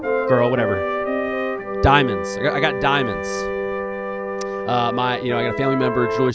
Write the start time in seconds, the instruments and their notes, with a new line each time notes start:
0.00 tuba A3, trombone C4, horn C5, trumpet F5
0.28 trumpet D#5
0.52 tuba B3, trombone G4, horn D5, trumpet D5
1.05 tuba C4, trumpet D#5
1.31 horn C5
1.58 tuba G3, horn B4, trumpet D5
5.26 tuba G#3, trombone E4, trumpet E5
5.78 tuba A3, horn A4, trumpet C5